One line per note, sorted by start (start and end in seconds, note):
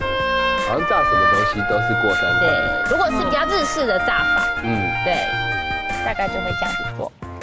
0.00 0.76 C5
0.78 1.55 D5
1.56 3.08 F5
3.08 3.85 D#5
3.86 4.62 F5
4.62 6.15 G5
6.15 6.92 F5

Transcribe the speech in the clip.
好像炸什么东西都是过三关。对，如果是比较日式的炸法，嗯，对，大概就会这样子做。